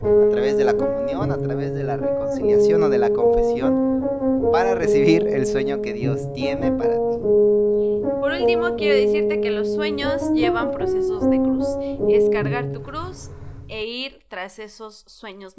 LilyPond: \new Staff \with { instrumentName = "tuba" } { \time 4/4 \tempo 4 = 150 gis2 cis'4 cis4~ | cis4 cis'4 gis2 | ais4 c'4 cis'8 c'8 ais4 | gis2. cis4 |
cis'8 c'8 ais4 gis2 | cis'4 ais4 gis2~ | gis4 cis'8 dis'8 f'8 cis'8 fis'4 | c'4 cis'4 gis4 cis4 | }